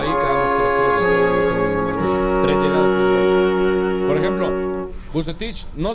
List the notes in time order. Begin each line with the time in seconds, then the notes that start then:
0.00 C#3 F4 G#4 C#5
0.99 F3 C#4
1.95 F#3 F#4 A#4